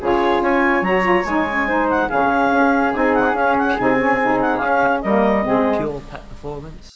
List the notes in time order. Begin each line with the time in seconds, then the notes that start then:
0.00 C#3 F4 G#4 C#5
0.40 C#4 C#5 G#5
0.81 F#3 F#4 A#5
1.02 F4
1.25 G#3 D#4 G#5
1.49 C#4
1.67 D#4 C5
1.89 F#5
2.08 C#3 C#4 G#4 F5
2.51 C#4
2.92 C4 D#4 G#5
3.14 F#5
3.33 C#4 F5
3.57 F#5
3.77 C4 D#4 G#5
3.96 C#4
4.21 D#4
4.40 F#5
4.57 C#4 F5
5.01 G3 A#3 A#4 D#5
5.43 G#3 C4 G#4